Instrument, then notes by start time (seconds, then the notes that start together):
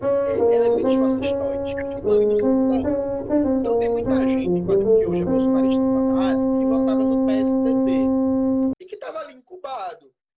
tuba
0.01 C#4
0.38 A#3
0.83 C4
1.20 C#4
2.04 G#3
2.42 C4
2.83 C#4
3.29 D4
3.43 C4
3.64 A#3
4.05 C4
4.44 F3
4.66 G3
4.84 A3
5.05 F3
5.26 C4